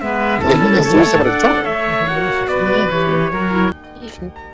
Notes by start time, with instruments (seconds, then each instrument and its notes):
0.00 cello G#3, clarinet B3, oboe B4, trumpet E5
0.39 cello C#4, clarinet E4, oboe A4, trumpet A5
0.79 cello A3, clarinet A4, oboe C#5
1.23 cello D4, oboe D5, trumpet F#5
1.63 cello A3, oboe C#5, trumpet E5
2.06 cello A#3, clarinet F#4, trumpet F#5
2.46 cello B3, oboe B4, trumpet D5
2.90 cello E3, clarinet G4, trumpet C#5
3.31 cello F#3, clarinet F#4, oboe A#4
3.51 clarinet E4